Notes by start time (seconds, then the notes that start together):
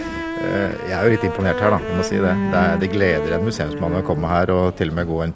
0.00 E4
0.72 A#3
1.40 B3
1.80 A3
2.10 G3
2.83 A3
3.57 D3